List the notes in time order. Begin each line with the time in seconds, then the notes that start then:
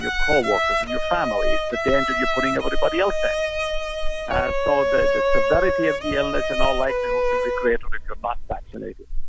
0.00 F#5
0.42 E5
0.87 D#5
1.72 E5
2.60 D#5
4.30 C#5
6.00 D#5
6.86 B4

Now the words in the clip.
your co-workers and your families, the danger you're putting everybody else in. Uh, so the, the severity of the illness in all likelihood will be greater if you're not vaccinated.